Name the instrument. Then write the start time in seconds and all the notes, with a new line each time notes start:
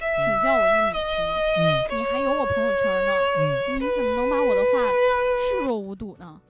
violin
0.00 E5
0.93 D#5
1.89 C#5
3.80 B4